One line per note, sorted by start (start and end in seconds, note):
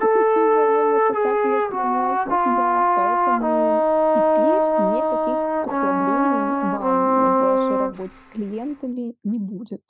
0.00 1.13 A4
1.13 1.69 G#4
1.70 2.27 F#4
2.29 3.41 F4
3.41 5.67 D#4
5.69 6.80 C#4
6.80 7.93 C4